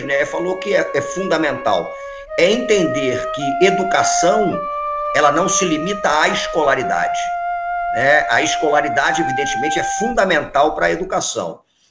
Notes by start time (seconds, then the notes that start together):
0.00 C#5
2.26 D#5
3.39 F5
4.51 D5
5.64 D#5
6.79 F5
9.04 G5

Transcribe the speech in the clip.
Ginéia falou que é, é fundamental é entender que educação ela não se limita à escolaridade. Né? A escolaridade, evidentemente, é fundamental para a educação,